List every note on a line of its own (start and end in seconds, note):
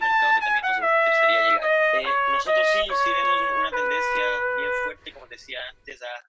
0.00 0.40 A5
0.40 0.61 G#5
0.62 0.81 F#5
0.81 1.61 E5
1.61 2.03 D#5
2.04 2.46 C#5
2.46 2.87 D#5
2.89 3.71 C#5
3.71 4.96 B4